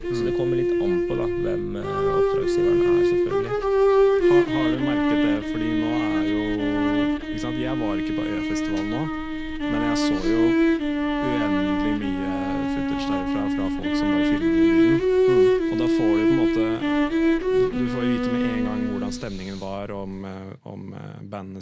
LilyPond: \new Staff \with { instrumentName = "viola" } { \time 4/4 \tempo 4 = 100 f'2. g'4 | f'4. g'16 gis'16 g'4 f'8 dis'8 | d'4 dis'2 d'4 | dis'1 |
d'4 e'4 d'2 | cis'2. d'4 | e'4 fis'4 e'2 | d'8 e'8 fis'8 b2~ b8 | }